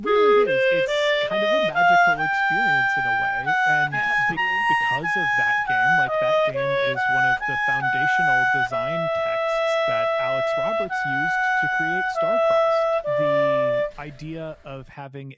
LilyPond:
\new Staff \with { instrumentName = "clarinet" } { \time 4/4 \tempo 4 = 138 gis'4 c''4 d''4 dis''4 | f''4 g''2. | fis''4 gis''4 ais''4. gis''8~ | gis''4 fis''4 dis''4 cis''4 |
fis''4 gis''4 fis''2 | e''1~ | e''4 fis''2. | e''2 d''2 | }